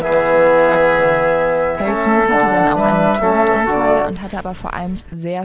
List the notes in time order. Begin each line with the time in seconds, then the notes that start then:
0.00 E3 B3 G#4 E5
1.84 A3 C#4 A4
2.28 D3 D4 F#5
2.75 G3 B4 E5
3.20 A3 C#4 A4
3.65 D3 F#4 D5